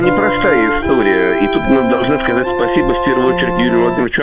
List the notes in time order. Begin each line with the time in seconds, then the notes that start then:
0.00 D4 F4 B4 F5
0.44 A4
0.80 E4 G4 G5
1.64 C4 C5
2.43 F4 A5
3.25 F3
3.67 E4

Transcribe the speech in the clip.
непростая история. И тут мы должны сказать спасибо в первую очередь Юрию Владимировичу